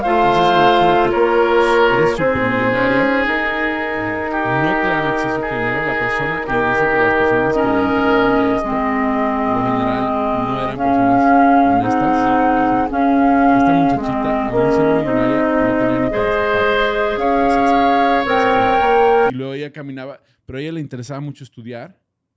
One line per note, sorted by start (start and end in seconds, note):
0.00 1.13 A3
0.00 2.16 F4
0.00 1.10 C5
0.00 1.07 F5
1.10 2.18 A#3
1.10 2.16 A#4
1.10 2.17 C#5
2.16 2.72 C4
2.16 7.51 D#4
2.16 4.30 G#4
2.16 3.26 C5
2.72 3.25 C#4
3.27 6.48 D#4
3.27 7.51 A#4
4.31 5.38 G4
5.41 6.46 G#4
6.46 8.62 D#3
6.46 7.53 G4
7.51 8.61 C#4
7.51 8.59 A#4
7.51 10.72 D#5
8.59 10.75 G#3
8.59 10.75 C4
8.59 16.09 G#4
10.75 11.81 C#4
10.75 11.80 C#4
10.75 11.81 F5
11.80 12.88 C4
11.80 12.87 D#4
11.80 12.88 F#5
12.89 13.96 C#4
12.89 13.95 C#4
12.89 13.98 F5
13.95 14.48 G#3
13.95 14.52 C4
13.95 17.17 D#5
14.51 15.03 A#3
14.51 15.04 C#4
15.03 16.10 C4
15.03 16.10 D#4
16.10 17.16 G#3
16.10 18.24 G#4
16.10 17.19 C5
17.16 18.23 C#4
17.16 19.30 C#5
17.16 18.24 F5
18.25 18.79 C4
18.25 19.30 A#4
18.25 19.30 G5
18.81 19.30 A#3